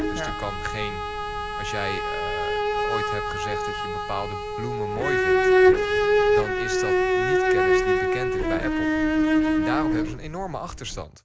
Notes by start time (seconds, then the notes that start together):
0.00 G#4
5.02 F#4
5.74 G#4
6.43 F#4
8.42 E4
8.60 D#4